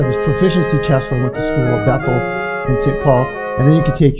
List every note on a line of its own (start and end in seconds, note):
0.00 1.33 G#3
0.00 1.32 G#4
0.00 1.15 C5
0.00 1.33 D#5
1.16 1.33 C#5
1.32 2.00 D#3
1.32 1.65 A#4
1.32 2.00 D#5
1.32 1.99 F#5
1.65 1.82 G#4
1.86 2.02 F#4
1.99 2.33 F3
1.99 2.99 G#4
1.99 3.33 C#5
1.99 2.65 F5
2.33 2.64 F#3
2.64 3.98 G#3
2.64 3.99 D#5
2.99 3.16 F#4
3.16 3.32 F4
3.33 3.99 F#4
3.33 3.99 C5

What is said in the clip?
have this proficiency test where I went to school at Bethel and St. Paul, and then you can take